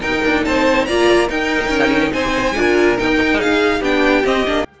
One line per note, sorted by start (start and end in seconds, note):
0.00 0.21 D#4
0.00 0.88 D#4
0.00 0.42 A#4
0.00 0.44 G5
0.25 0.46 D4
0.44 0.87 C4
0.44 0.87 C5
0.44 0.85 A5
0.85 1.29 A#3
0.85 1.27 F4
0.85 1.28 D5
0.85 1.27 A#5
1.27 2.54 D#4
1.27 1.69 D#4
1.27 2.12 A#4
1.27 2.12 G5
1.69 2.11 C#4
2.12 2.55 C4
2.12 2.55 C5
2.12 2.97 G#5
2.55 2.97 D4
2.55 2.97 F4
2.55 3.38 A#4
2.97 3.82 D#4
2.97 3.80 D#4
2.97 3.40 G5
3.38 3.79 G#4
3.38 3.82 F5
3.79 4.23 B3
3.79 4.24 D4
3.79 4.64 G4
3.79 4.25 G5
4.24 4.45 C4
4.24 4.46 C4
4.24 4.65 D#5
4.46 4.65 A#3
4.46 4.65 D4